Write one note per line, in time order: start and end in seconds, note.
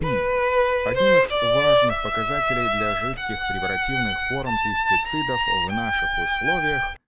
0.02 0.94 B4
0.94 1.25 C5
1.29 1.89 D5
1.89 3.16 E5
3.16 4.43 F#5
4.46 5.05 A5
5.05 5.68 A#5
5.68 6.95 G5